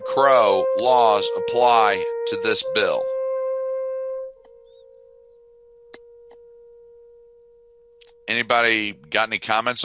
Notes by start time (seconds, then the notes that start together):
0.00 C5
0.86 A#4
2.62 C5
4.35 A#4